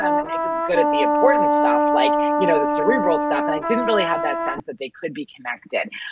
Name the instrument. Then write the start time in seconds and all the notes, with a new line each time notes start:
trombone
0.00 D4
0.25 E4
0.72 D4
3.61 E4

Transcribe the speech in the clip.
I'm good at the important stuff, like, you know, the cerebral stuff. And I didn't really have that sense that they could be connected.